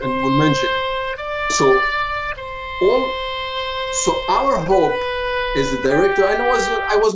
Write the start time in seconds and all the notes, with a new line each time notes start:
0.00 C5
1.17 D5
2.36 C5
4.70 B4
5.89 G4